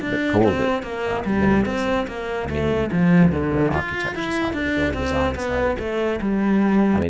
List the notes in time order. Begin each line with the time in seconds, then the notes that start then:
0.00 D4
0.43 C4
0.82 A#3
1.25 G3
1.65 C4
2.07 A#3
2.49 A3
2.92 F3
3.31 D3
3.74 F4
4.15 E4
4.53 D4
4.93 C4
5.35 B3
5.79 A3
6.21 G3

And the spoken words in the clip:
that called it uh, minimalism. I mean, you know, the architecture side of it or the design side of it. I mean,